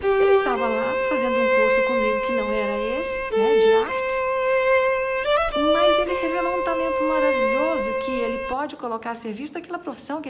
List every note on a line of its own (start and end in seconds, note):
0.02 0.55 G4
0.55 3.30 C5
3.30 3.85 A4
3.87 5.24 C5
5.24 5.36 D5
5.36 5.50 E5
5.51 6.06 D5
6.07 8.53 C5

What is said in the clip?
Ele estava lá fazendo um curso comigo que não era esse, né, de artes, mas ele revelou um talento maravilhoso que ele pode colocar a serviço daquela profissão que